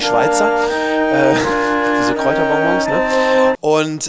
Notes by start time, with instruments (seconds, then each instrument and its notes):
0.00 cello A#3, trombone D4, horn A#4, clarinet F5
0.67 trombone D#4, cello D#4, clarinet G5
1.43 cello D4, trombone F4, clarinet G#5
2.14 cello C#4, trombone D#4, clarinet G5
2.84 cello C4, horn C5, clarinet A5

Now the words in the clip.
Schweizer, äh, diese Kräuterbonbons. Ne? Und